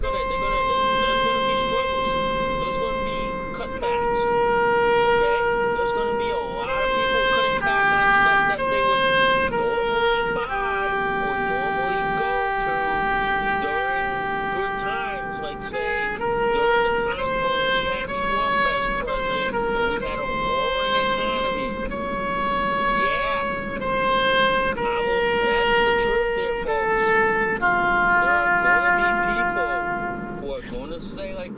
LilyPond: \new Staff \with { instrumentName = "oboe" } { \time 4/4 \tempo 4 = 63 c''1 | ais'2. c''4 | g'4 c''4 ais'4 g'4~ | g'1~ |
g'8 gis'8 ais'4 c''4 cis''4 | c''8 ais'8 c''2 cis''4~ | cis''4 c''4 ais'2 | a'4 f'2. | }